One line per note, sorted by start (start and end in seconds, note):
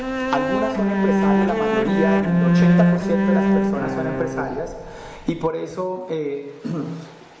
0.00 0.75 C4
0.75 1.48 G3
1.48 1.86 A3
1.86 2.23 G3
2.25 3.00 F3
3.00 3.74 G3
3.74 4.49 C3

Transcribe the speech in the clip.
algunas son empresarios, la mayoría, el 80% de las personas son empresarias y por eso eh,